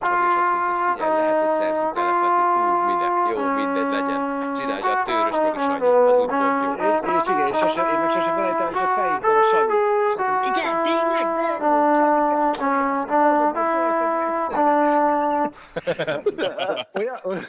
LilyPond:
\new Staff \with { instrumentName = "trombone" } { \time 4/4 \tempo 4 = 124 f'2 dis'2 | f'2. cis'4~ | cis'2 fis'8 e'8 dis'8 cis'8 | b4 cis'4 dis'8 e'8 fis'8 dis'8 |
e'2 fis'4 a'4 | gis'4 fis'4 e'2 | d'2 cis'4 d'4 | e'2 d'2 | }